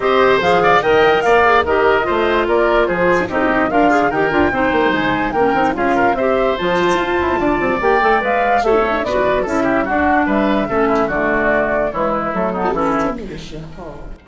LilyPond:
<<
  \new Staff \with { instrumentName = "flute" } { \time 4/4 \tempo 4 = 146 dis''4 f''4 g''4 f''4 | dis''2 d''4 c''4 | dis''4 f''4 g''2 | gis''4 g''4 f''4 e''4 |
a''2. g''4 | f''4 e''4 d''4 e''4 | fis''4 e''2 d''4~ | d''4 cis''8 b'8 a'2 | }
  \new Staff \with { instrumentName = "oboe" } { \time 4/4 c''4. d''8 dis''4 d''4 | ais'4 c''4 ais'4 gis'4 | g'4 f'4 ais'4 c''4~ | c''4 ais'4 gis'8 ais'8 c''4~ |
c''2 d''2~ | d''4 cis''4 b'4 a'8 g'8 | fis'4 b'4 a'8 e'8 fis'4~ | fis'4 e'4. dis'8 e'4 | }
  \new Staff \with { instrumentName = "clarinet" } { \time 4/4 g'4 gis'4 ais'4. gis'8 | g'4 f'2. | dis'4 ais'8 gis'8 g'8 f'8 dis'4~ | dis'4 cis'8 dis'8 f'4 g'4 |
f'2. g'8 a'8 | b'4 a'4 fis'4 e'4 | d'2 cis'4 a4~ | a4 gis4 a8 b8 cis'4 | }
  \new Staff \with { instrumentName = "bassoon" } { \time 4/4 c'4 f4 dis4 ais4 | dis4 a4 ais4 f4 | c'4 d'4 dis'8 d'8 c'8 ais8 | gis4 ais8 c'8 cis'4 c'4 |
f4 f'8 e'8 d'8 c'8 ais8 a8 | gis4 a4 b4 cis'4 | d'4 g4 a4 d4~ | d4 e4 fis4 e4 | }
>>